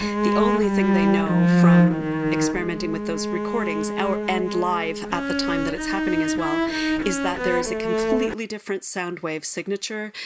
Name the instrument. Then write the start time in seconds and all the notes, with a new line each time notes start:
cello
0.00 G#3
0.62 G3
1.28 F3
1.91 D#3
2.56 G#3
5.10 C#4
5.76 D#4
6.38 E4
6.69 D#4
7.02 C#4
7.37 B3
7.65 A3